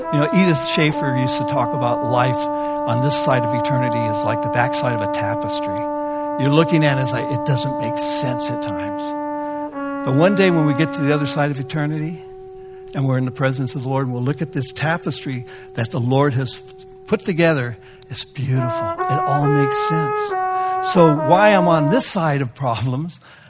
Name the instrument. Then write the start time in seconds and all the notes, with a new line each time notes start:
trombone
0.00 E4
0.91 D4
9.71 C#4
11.48 F#4
18.55 E4
18.97 F#4
19.43 G#4
20.29 F#4
20.97 E4
21.16 D#4